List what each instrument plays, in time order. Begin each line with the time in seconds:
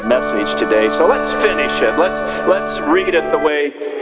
0.00 bassoon D3, clarinet A3, oboe F#4, flute D5
3.13 oboe G4, flute E5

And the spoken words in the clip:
message today. So let's finish it. Let's, let's read it the way